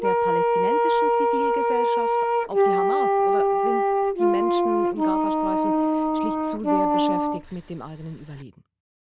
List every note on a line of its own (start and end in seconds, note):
0.00 2.47 A#4
2.51 4.13 G4
4.13 4.93 F4
4.93 6.57 D#4
6.60 7.42 D4